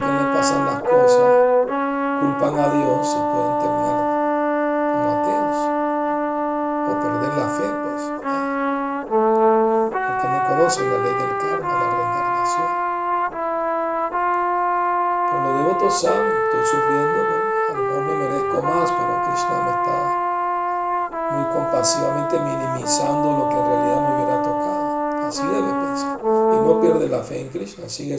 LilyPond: \new Staff \with { instrumentName = "trombone" } { \time 4/4 \tempo 4 = 71 cis'4 b4 cis'4 d'4~ | d'1~ | d'4.~ d'16 cis'4 a4 fis'16~ | fis'8. g'4 f'2 e'16~ |
e'8. f'2~ f'16 a'4~ | a'4 g'4 f'2~ | f'4 e'2 d'4~ | d'2 cis'4 a4 | }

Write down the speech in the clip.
qué le pasan las cosas, culpan a Dios, se pueden terminar como ateos o perder la fe, pues, ¿verdad? Porque no conocen la ley del karma, la reencarnación. Pero los devotos saben, estoy sufriendo, bueno, a lo mejor me merezco más, pero Krishna me está muy compasivamente minimizando lo que en realidad me hubiera tocado. Así debe pensar. Y no pierde la fe en Krishna, sigue